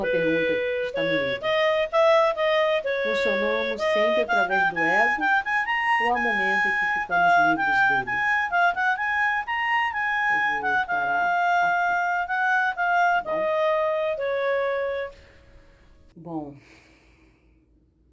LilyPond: \new Staff \with { instrumentName = "clarinet" } { \time 4/4 \tempo 4 = 127 b'2 cis''4 dis''4 | e''4 dis''4 cis''2 | dis''4 f''8 g''8 gis''4 g''8 gis''8 | ais''4 gis''2 f''4 |
g''4 gis''4 f''8 fis''8 gis''4 | ais''4 gis''4. fis''8 f''4~ | f''2 fis''4 f''4 | dis''2 cis''2 | }